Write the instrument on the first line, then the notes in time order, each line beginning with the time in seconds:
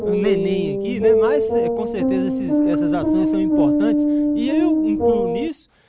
tuba
0.00 G#3
0.22 G3
1.00 A3
1.49 A#3
1.98 C4
2.48 D4
3.02 D#4
3.49 D4
4.47 D#4
4.99 A#3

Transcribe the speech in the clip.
O neném aqui, né? Mas é, com certeza esses- essas ações são importantes. E eu incluo nisso